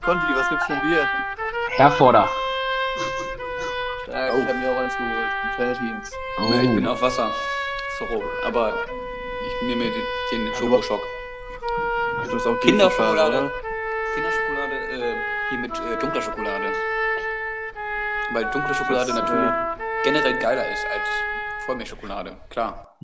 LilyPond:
\new Staff \with { instrumentName = "oboe" } { \time 4/4 \tempo 4 = 88 f'4 g'4 a'16 ais'16 b'8 c''4~ | c''4 b'4 g'2~ | g'4 c''4 cis''2 | b'8 ais'8 b'2.~ |
b'4 ais'4 b'2 | a'2 gis'4 e'4 | a'2 gis'4 fis'4 | e'4 a'4 gis'2 | }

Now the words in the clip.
Conti, was gibt's für ein Bier? Herforder. Stark, Oh. ich habe mir auch eins geholt. Ein Feltins. Nee, Ich bin Oh. auf Wasser. Sorry. Aber ich nehme den, den du- Schokoschock. Du hast auch Kinderschokolade. Kinderschokolade äh, hier mit äh, dunkler Schokolade. Weil dunkle Schokolade Das, natürlich äh, generell geiler ist als Vollmilchschokolade. Klar.